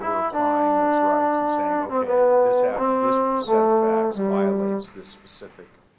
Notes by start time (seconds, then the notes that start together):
0.00 E4
0.32 D4
1.89 C4
2.05 B3
2.77 C4
3.45 A3
4.14 G3